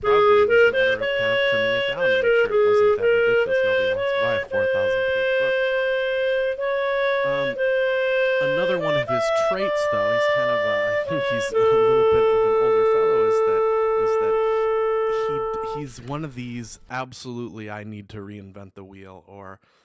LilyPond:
\new Staff \with { instrumentName = "clarinet" } { \time 4/4 \tempo 4 = 121 gis'4 ais'8 c''8 cis''2 | c''8 ais'8 gis'4 ais'4 c''4 | cis''4 c''2.~ | c''4~ c''16 cis''2 c''8.~ |
c''4.~ c''16 d''8 e''4 d''8.~ | d''2~ d''16 cis''4 a'8.~ | a'1~ | a'1 | }